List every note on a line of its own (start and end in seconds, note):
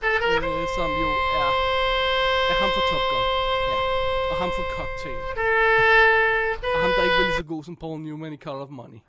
0.02 0.20 A4
0.20 0.40 A#4
0.41 5.35 C5
5.35 6.55 A4
6.62 7.41 B4